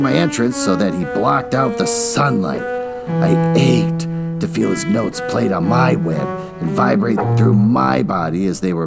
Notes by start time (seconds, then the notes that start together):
0.00 D4
0.50 C#4
1.01 B3
1.52 A#3
2.57 B3
3.07 E3
4.61 E4
5.13 B3
5.63 E3
6.15 F#3
6.66 G3
7.21 A#2